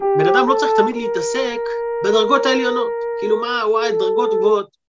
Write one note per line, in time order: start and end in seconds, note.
0.00 0.45 G4
0.45 0.91 A4
0.92 3.69 A#4
3.70 4.60 A4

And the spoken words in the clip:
בן אדם לא צריך תמיד להתעסק בדרגות העליונות. כאילו מה, וואי, דרגות גבוהות.